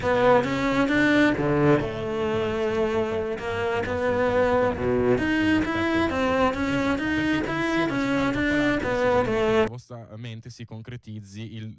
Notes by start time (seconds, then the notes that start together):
0.02 B3
0.44 C#4
0.88 D4
1.37 D3
1.80 A3
3.38 A#3
3.86 B3
4.76 B2
5.18 D#4
5.65 E4
6.10 C4
6.54 C#4
6.98 D#4
7.47 E4
7.89 C#4
8.34 D4
8.83 B3
9.25 A3